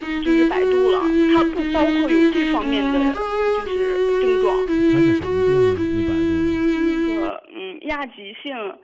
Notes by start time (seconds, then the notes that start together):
0.01 D#4
0.25 E4
0.50 F#4
1.01 E4
1.58 D#4
2.08 E4
2.32 D#4
2.62 C#4
3.14 G#4
3.66 F#4
4.67 E4
5.23 F#4
5.76 E4